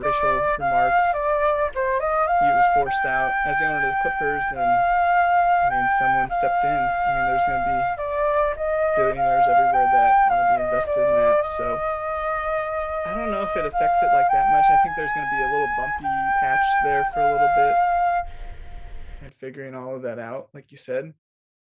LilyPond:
\new Staff \with { instrumentName = "flute" } { \time 4/4 \tempo 4 = 105 d''4 f''4 d''4 c''8 dis''8 | f''4 g''2. | f''2 g''4 f''4~ | f''2 d''4 dis''4 |
f''4 g''4 f''8 dis''8 d''4 | dis''1 | f''4 g''4 gis''2 | g''2 f''2 | }